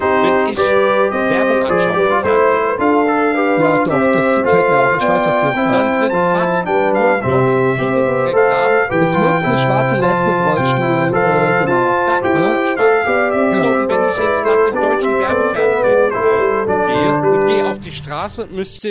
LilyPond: <<
  \new Staff \with { instrumentName = "trumpet" } { \time 4/4 \tempo 4 = 108 c''4 d''4 dis''4 d''4 | c''4 f''2 e''4 | f''4 g''2 a''4 | g''8 f''8 e''2 f''4 |
g''2 a''4 g''4 | f''4 a''4 g''4 f''4 | e''4 d''4 c''8 d''8 e''8 d''8 | e''8 d''8 c''4 d''8 c''8 b'4 | }
  \new Staff \with { instrumentName = "horn" } { \time 4/4 g'4 b'4 c''4. b'8 | c''8. b'16 a'4 b'4 c''4~ | c''4 d''4 c''2 | b'4 g'4 c''2 |
b'4 c''2.~ | c''2.~ c''8 d''8~ | d''8 c''4 b'8 a'8 g'4 a'8 | b'4 a'2 g'4 | }
  \new Staff \with { instrumentName = "trombone" } { \time 4/4 dis'4 g'2 gis'8 g'16 f'16 | e'4 f'8 a'8 g'8 f'8 g'4 | f'2 e'4 f'8 e'8 | d'4 c'4 g'4 a'4 |
g'8 f'8 e'4 f'4. e'8 | a'4 f'4 g'4 a'8 g'8~ | g'4 a'8 e'4 d'8 c'4 | b4 e'4 d'2 | }
  \new Staff \with { instrumentName = "tuba" } { \time 4/4 c'4 g4 c'4 f8 g8 | a4 d'2 c'4 | a4 b4 c'4 f4 | g4 c4 c'8 b8 a4 |
e4 c4 f4 c4 | f4 f'4 e'4 a8 b8 | c'4 fis8 gis8 a8 b8 c'8 b8 | a8 gis8 a8 g8 fis8 d8 g4 | }
>>